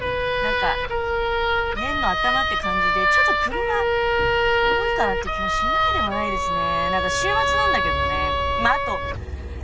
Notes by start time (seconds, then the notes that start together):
0.00 B4
0.89 A#4
1.75 D#5
2.62 D5
3.51 A#4
5.25 D#5
6.10 C#5